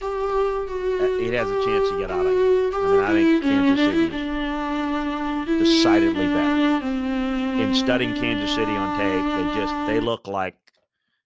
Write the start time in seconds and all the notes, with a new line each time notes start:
0.01 G4
0.67 F#4
1.37 G4
2.10 F#4
2.71 G4
3.07 E4
3.41 C#4
3.75 D4
3.92 E4
4.11 D4
5.46 E4
6.15 D4
6.80 C4
8.01 D4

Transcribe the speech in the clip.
uh, it has a chance to get out of hand. I mean, I think Kansas City's decidedly better. In studying Kansas City on tape, they just they look like